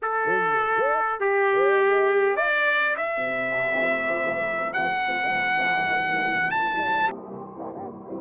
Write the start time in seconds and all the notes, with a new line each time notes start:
0.02 A4
1.20 G4
2.36 D5
2.96 E5
4.73 F#5
6.50 A5